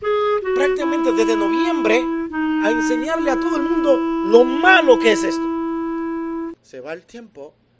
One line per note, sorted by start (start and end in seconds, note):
0.02 0.40 G#4
0.41 0.78 F#4
0.78 2.29 E4
2.29 3.06 D#4
3.09 6.54 E4